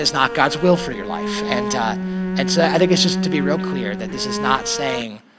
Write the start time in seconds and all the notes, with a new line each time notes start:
0.00 A#3
0.91 G#3
1.81 F#3
4.11 G#3
4.56 A#3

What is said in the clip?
is not God's will for your life. And, uh, and so I think it's just to be real clear that this is not saying